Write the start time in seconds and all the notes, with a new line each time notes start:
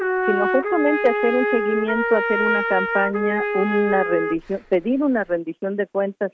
0.00 F#4
0.64 G#4
1.87 A#4
3.13 G#4